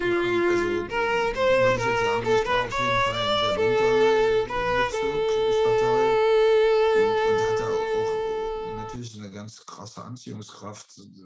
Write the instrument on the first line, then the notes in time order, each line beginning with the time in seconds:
violin
0.00 F4
0.89 A#4
1.35 C5
1.77 A#4
2.24 A4
2.44 B4
2.70 C#5
3.13 D5
3.56 A4
4.48 B4
4.92 A4